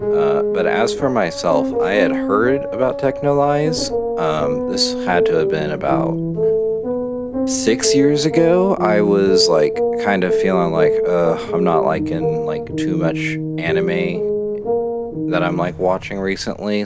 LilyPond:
\new Staff \with { instrumentName = "tuba" } { \time 4/4 \tempo 4 = 123 gis2 cis'4 c'8 ais8 | c'4 cis'2~ cis'8 b16 cis'16 | ais4 b4. a8 g8 fis8 | e4 a4 b4 c'4 |
a4 ais4 f4 a4 | ais4 a8 g8 a4 ais8 gis8 | g8 dis8 ais4 dis2 | g4 gis4 ais4 dis4 | }